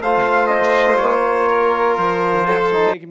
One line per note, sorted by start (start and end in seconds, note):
0.00 0.98 A3
0.00 2.72 F4
0.00 1.48 C5
0.00 0.46 F5
0.46 0.95 D#5
0.97 1.97 A#3
0.97 1.95 C#5
1.48 2.46 A#4
1.97 2.94 F3
1.97 2.94 C5
2.46 2.94 A4
2.72 2.94 D#4